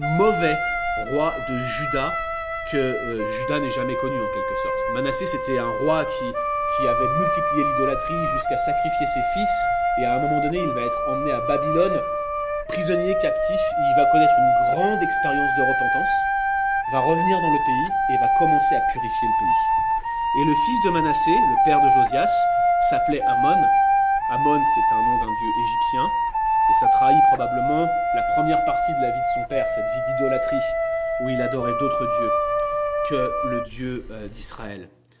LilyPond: \new Staff \with { instrumentName = "flute" } { \time 4/4 \tempo 4 = 57 f''4 e''2 c''4~ | c''2 d''4. dis''8 | f''2 d''2 | dis''4 f''4 g''2 |
a''4 g''4 a''4 ais''4 | a''8 g''8 f''4 g''4 a''4 | ais''4 a''8 g''8 f''2 | e''2 d''2 | }